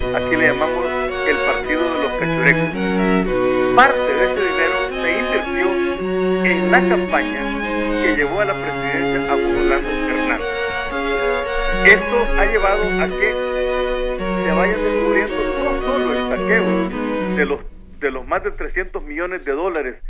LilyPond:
<<
  \new Staff \with { instrumentName = "violin" } { \time 4/4 \tempo 4 = 110 dis''4. e''8 fis''4 dis''4 | gis''4 fis''8 e''8 b'4 dis''4 | fis''4 gis''2 ais''4~ | ais''4 gis''4. fis''8 f''4~ |
f''4. fis''8 gis''4 fis''4 | f''4 fis''4 gis''4 fis''4 | dis''2 cis''4 b'4 | cis''4 dis''4 cis''4 b'4 | }
  \new Staff \with { instrumentName = "violin" } { \time 4/4 b'2 cis''4 b'4~ | b'4 ais'4 fis'4 b'4 | cis''4 dis''4 cis''2~ | cis''2 c''4 gis'4~ |
gis'2. cis''4~ | cis''1 | b'2 ais'4 gis'4 | fis'2~ fis'8 e'8 dis'4 | }
  \new Staff \with { instrumentName = "viola" } { \time 4/4 fis'1 | e'8 dis'8 cis'4 dis'4 fis'4~ | fis'2 f'4 fis'4 | f'4 dis'8 cis'8 dis'4 cis'4~ |
cis'4 f'4 dis'4 ais'4 | gis'4 ais'4 b'8 gis'8 fis'4~ | fis'2. dis'8 e'8 | dis'8 cis'8 b4 ais4 b8 dis'8 | }
  \new Staff \with { instrumentName = "cello" } { \time 4/4 b,4 b4 ais4 b4 | e4 fis4 b,4 b4 | ais4 c'4 cis'4 fis4~ | fis4 gis2 cis4~ |
cis4 cis'4 c'4 ais4 | cis'8 b8 ais8 fis8 gis8 cis'8 ais8 fis8 | b2 fis4 gis4 | ais4 b4 fis4 gis8 fis8 | }
>>